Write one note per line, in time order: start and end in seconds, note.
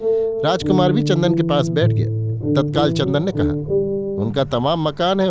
0.00 0.61 A3
0.61 1.21 D3
1.21 1.80 E3
1.80 2.40 A2
2.42 2.73 D3
2.73 3.02 E3
3.02 3.33 F#3
3.34 3.64 D3
3.68 4.29 G3